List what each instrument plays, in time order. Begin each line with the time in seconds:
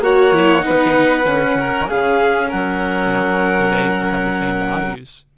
0.00 bassoon A#3, viola F#4, violin C#5, clarinet F#5
0.33 viola E4
0.60 bassoon B3, viola D#4, violin B4
1.24 viola C#4, bassoon C#4
1.59 violin A#4
1.88 bassoon C#3, violin G#4, clarinet F5
2.48 bassoon F#3, violin A#4, clarinet F#5